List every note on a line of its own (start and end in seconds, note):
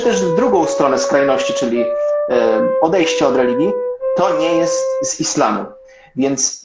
0.00 0.57 B4
0.57 1.73 C#5
1.74 2.31 D5
2.31 2.88 C5
2.89 4.00 B4
4.00 5.15 C5